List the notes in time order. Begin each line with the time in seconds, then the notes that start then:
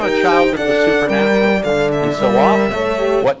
0.00 D#4 G4 A#4 G5
0.29 C5
0.56 D4 A4 D5 F#5
1.05 G3 A#4 G5
1.63 D3 A4 F5
1.91 E5
2.18 G3 A#4
2.71 A3 A4 C#5
2.98 G4